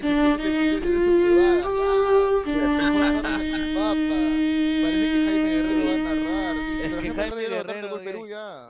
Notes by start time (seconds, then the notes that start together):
0.02 D4
0.38 D#4
0.83 F4
1.63 G4
2.44 D4
3.22 D#4